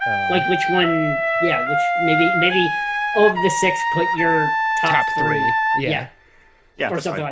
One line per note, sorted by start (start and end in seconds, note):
0.00 0.83 G5
0.83 1.66 E5
1.66 2.49 F5
2.49 3.32 G#5
3.35 4.17 A#5
4.17 5.83 A5